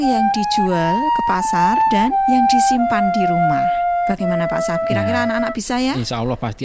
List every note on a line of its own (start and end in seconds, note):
0.00 0.33 G5
0.33 0.68 G#5
0.70 1.39 A#5
1.39 2.09 A5
2.09 2.77 G5
2.77 4.16 F5
4.18 5.58 E5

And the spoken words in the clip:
yang dijual ke pasar dan yang disimpan di rumah? Bagaimana Pak Saf? Kira-kira Nah, anak-anak bisa ya? Insya Allah pasti